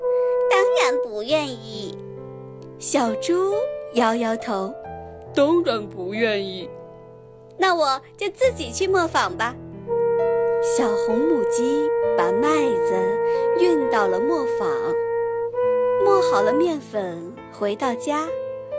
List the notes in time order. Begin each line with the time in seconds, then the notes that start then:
0.00 B4
1.10 A4
9.86 A#4
15.53 B4